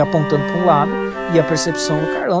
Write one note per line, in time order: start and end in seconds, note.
0.00 1.11 G3
0.00 1.68 G4
0.00 0.84 D5
0.00 1.11 A#5
0.85 1.13 A#4
1.13 1.66 C4
1.13 1.68 E5
1.13 2.23 A5
1.66 2.22 D4
1.66 2.23 F#4
1.66 1.96 D5
1.96 2.23 C5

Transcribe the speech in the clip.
apontando para um lado e a percepção do Carlão